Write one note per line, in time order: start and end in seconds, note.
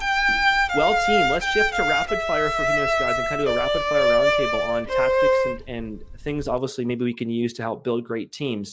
0.00 0.68 G5
0.68 1.38 F5
1.40 1.72 G5
1.72 2.06 F5
2.08 3.45 E5
3.45 4.85 D5
4.88 5.58 C5